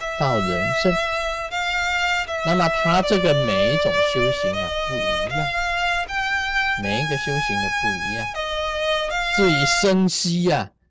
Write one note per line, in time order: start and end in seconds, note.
0.00 1.50 E5
1.50 2.26 F5
2.26 3.02 E5
3.02 4.53 D5
4.53 5.29 D#5
5.30 6.06 F5
6.08 6.82 G5
6.82 8.34 G#5
8.34 9.10 D#5
9.10 9.86 F5